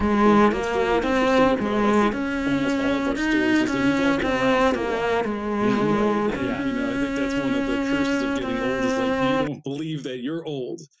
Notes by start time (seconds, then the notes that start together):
0.00 G#3
0.52 A#3
1.02 C4
1.59 G#3
2.12 C#4
3.16 D#4
3.67 C#4
4.22 C4
4.74 A#3
5.24 G#3
6.34 C#4
8.42 C4